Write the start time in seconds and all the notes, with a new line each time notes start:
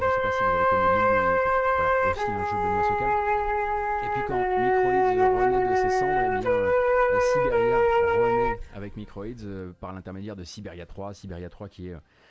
0.00 C5
2.16 G#4
4.28 F#4
6.44 B4
7.50 A#4